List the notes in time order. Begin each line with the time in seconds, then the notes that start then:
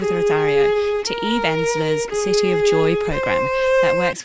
0.00 G#4
1.05 A#4
2.09 G#4
3.11 C5